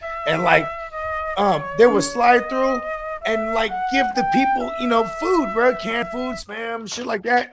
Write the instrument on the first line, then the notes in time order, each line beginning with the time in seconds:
flute
0.01 E5
0.90 D#5
1.37 C#5
2.28 D#5
3.21 E5
3.67 F#5
4.14 G5
4.59 E5